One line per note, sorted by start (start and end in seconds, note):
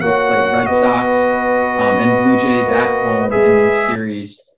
0.00 0.67 A#3
0.00 3.30 F#4
0.00 0.68 C#5
0.00 0.66 F#5
0.66 2.66 B3
0.66 3.96 B4
0.66 3.30 D#5
2.66 3.31 A#3
3.30 3.96 G#3
3.30 3.96 G#4
3.30 3.96 E5